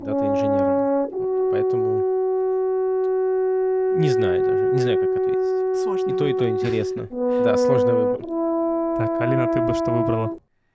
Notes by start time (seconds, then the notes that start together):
0.00 C#4
1.12 F#4
7.10 B3
8.22 E4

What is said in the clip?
к дата-инженерам. Вот, поэтому не знаю даже. Не знаю, как ответить. Сложно. И то, и то интересно. Да, сложный выбор. Так, Алина, ты бы что выбрала?